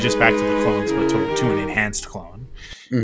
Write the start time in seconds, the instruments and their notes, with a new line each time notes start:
0.00 cello G#3, viola D#4, violin G#4 B4
0.85 cello C#3, viola E4, violin A#4
1.27 cello D#3, viola D#4, violin G4